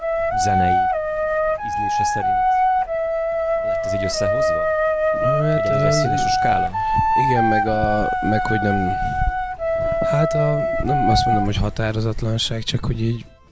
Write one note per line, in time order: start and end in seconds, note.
0.00 0.31 E5
0.31 0.92 F#5
0.92 1.56 D#5
1.57 2.21 G#5
2.21 2.84 F#5
2.86 4.13 E5
4.13 5.41 D#5
5.41 6.04 E5
6.04 6.68 F#5
6.72 7.36 A5
7.36 7.65 G5
7.65 9.56 F#5
9.57 10.83 E5
10.83 11.47 F#5